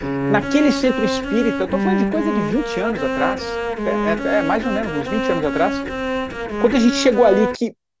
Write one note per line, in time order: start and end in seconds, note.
0.02 0.41 C#3
0.41 0.83 C#4
0.85 1.24 C4
1.24 1.66 C#4
1.70 2.12 G3
2.12 2.53 G#3
2.53 2.95 A#3
2.96 3.37 C4
3.37 3.77 A#3
3.77 4.18 G#3
4.18 4.60 C#4
4.62 4.83 C4
4.84 5.05 A#3
5.05 5.43 C4
5.43 5.85 C#4
5.88 6.30 C4
6.31 6.49 A#3
6.49 6.70 G#3
6.72 7.13 C#4
7.13 7.54 B3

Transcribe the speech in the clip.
naquele centro espírita, estou falando de coisa de 20 anos atrás, até, até mais ou menos uns 20 anos atrás, quando a gente chegou ali, que